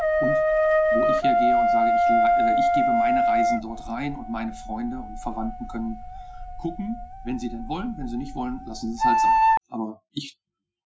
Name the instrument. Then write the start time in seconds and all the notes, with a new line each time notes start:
flute
0.00 D#5
1.21 F5
3.58 F#5
8.99 A5